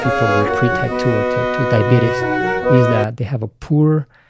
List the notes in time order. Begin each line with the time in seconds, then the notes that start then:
0.00 C#4 G#4 C#5 F5
0.25 B3
0.44 A#3 F#4 F#5
0.70 F#3
0.87 B3 B4 D#5
1.85 B2
2.20 D#4 F#5
2.38 F#3 A#4
2.61 B3 B4 D#5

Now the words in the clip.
people with pre type 2 or type 2 diabetes is that they have a poor